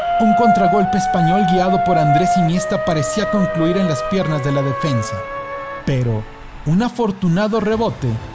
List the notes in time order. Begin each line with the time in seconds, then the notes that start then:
0.00 F5
0.82 F#5
1.66 F5
2.53 D#5
4.19 C#5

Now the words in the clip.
un contragolpe español guiado por Andrés Iniesta parecía concluir en las piernas de la defensa. Pero un afortunado rebote